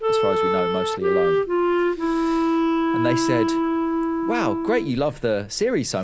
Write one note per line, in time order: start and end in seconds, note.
0.00 0.98 A4
1.00 1.46 G4
1.46 1.95 F4
1.96 4.91 E4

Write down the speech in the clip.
as far as we know, mostly alone. And they said, Wow, great, you love the series so